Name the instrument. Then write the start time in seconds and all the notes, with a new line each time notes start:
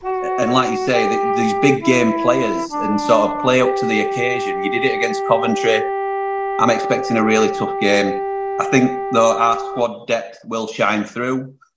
saxophone
0.02 F#4
0.90 G4
1.78 E4
2.67 D4
3.57 G4